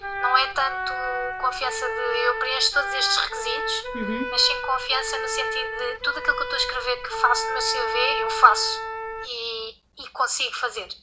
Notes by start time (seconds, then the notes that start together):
0.00 G4
0.54 F#4
1.61 A4
2.72 G4
3.30 A4
3.83 B4
4.89 A4
6.00 B4
7.10 A4